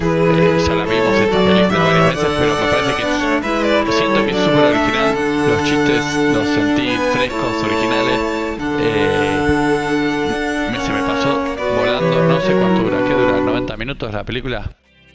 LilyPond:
<<
  \new Staff \with { instrumentName = "violin" } { \time 4/4 \tempo 4 = 140 b'2 cis''4 d''4 | e''4 fis''2. | e''8 d''8 cis''4 d''4 e''4 | fis''1 |
gis''4 a''2. | fis''1~ | fis''2. d''4 | cis''2 b'2 | }
  \new Staff \with { instrumentName = "violin" } { \time 4/4 gis'2 a'2 | b'8 cis''8 d''2~ d''8 cis''8 | b'4 a'2.~ | a'1 |
b'4 cis''2. | a'1~ | a'4 cis''2 b'4~ | b'4 ais'4 fis'2 | }
  \new Staff \with { instrumentName = "clarinet" } { \time 4/4 e'2. fis'4 | g'4 a'2 d'4 | e'2 d'4. cis'8 | d'1~ |
d'4 e'2. | d'1~ | d'4 cis'2 fis'4 | g'4 fis'8 e'8 d'2 | }
  \new Staff \with { instrumentName = "cello" } { \time 4/4 e2 a8 g8 fis4 | e4 d4 d'8 cis'8 b8 a8 | gis4 a8 g8 fis8 d8 a4 | d2. d'4 |
b4 a2. | d1 | d'4 ais2 b4 | e4 fis4 b,2 | }
>>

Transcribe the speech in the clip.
eh, ya la vimos esta película varias veces, pero me parece que es, siento que es súper original. Los chistes los sentí frescos, originales. Eh, me, se me pasó volando, no sé cuánto dura, ¿qué dura? ¿90 minutos la película?